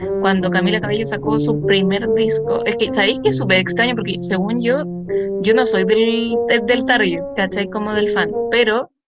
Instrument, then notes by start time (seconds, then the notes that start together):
tuba
0.00 G3
0.40 F3
0.82 C#3
1.23 D3
1.61 G3
2.04 A3
2.44 A#3
2.85 C4
3.24 C3
3.65 F3
5.07 G3
5.46 A3
6.29 A#3
6.70 C4
7.10 C#4
7.50 F#3
7.93 G#3
8.32 A#3